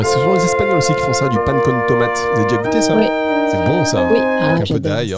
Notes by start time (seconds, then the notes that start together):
0.00 A3 F4 C5 F5
1.32 A#3 A#4 D5
2.63 D#4 G5
3.28 D4
3.93 C4 C5 G#5